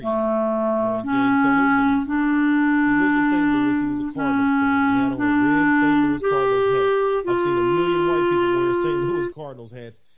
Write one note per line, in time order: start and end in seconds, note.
0.00 1.03 A3
1.03 2.05 C#4
2.05 4.12 D4
4.14 5.16 C#4
5.16 6.19 D4
6.20 7.23 G4
7.24 9.31 F4